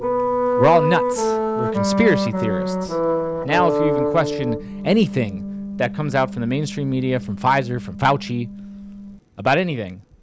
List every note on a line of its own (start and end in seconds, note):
0.00 1.15 B3
1.15 1.73 A3
1.73 2.30 G3
2.31 2.87 F#3
2.87 3.45 E3
3.47 4.58 D3
4.58 9.19 G3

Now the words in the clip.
We're all nuts. We're conspiracy theorists. Now, if you even question anything that comes out from the mainstream media, from Pfizer, from Fauci, about anything,